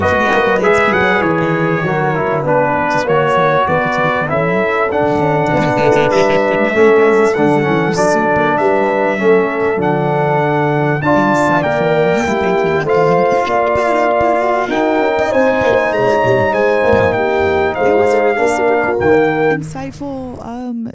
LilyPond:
<<
  \new Staff \with { instrumentName = "trumpet" } { \time 4/4 \tempo 4 = 98 dis''4 e''8 fis''8 cis''2 | b'4 cis''4 d''4 e''4 | fis''2 e''2 | fis''4 d''4 e''2 |
fis''2 a''4 g''4~ | g''4 f''2. | g''4 gis''4 ais''4 gis''4 | g''4 f''2 g''4 | }
  \new Staff \with { instrumentName = "horn" } { \time 4/4 b'2. ais'4 | b'4 cis''4 b'4 a'4~ | a'4 b'2 a'4~ | a'2 b'4 a'4~ |
a'2 d''2 | g'4 c''4 d''2 | ais'4 c''4 cis''4 c''4 | g'4 c''4 ais'2 | }
  \new Staff \with { instrumentName = "trombone" } { \time 4/4 fis'4 gis'2 fis'8 e'8 | d'4 fis'2 e'4 | d'2. cis'4 | d'8 cis'8 d'2 cis'4 |
d'2 f'4 ais'4 | e'4 f'2. | dis'1~ | dis'2 d'4 ais4 | }
  \new Staff \with { instrumentName = "tuba" } { \time 4/4 b8 ais8 gis8 fis8 e4 fis4 | b4 ais4 b4 cis'4 | d'8 cis'8 b8 a8 g4 a4 | d8 e8 fis4 g4 a4 |
d2 d'4 ais4~ | ais4 a4 ais2 | dis'8 cis'8 c'8 ais8 gis8 g8 gis8 ais8~ | ais4 gis4 ais4 dis4 | }
>>